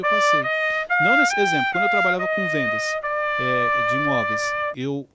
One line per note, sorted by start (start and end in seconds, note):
0.02 0.43 D5
0.43 0.86 D#5
0.89 1.30 F5
1.30 1.73 G5
1.73 2.17 F5
2.18 3.02 D#5
3.02 4.74 D5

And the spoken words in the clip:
eu passei. Não nesse exemplo, quando eu trabalhava com vendas é, de imóveis, eu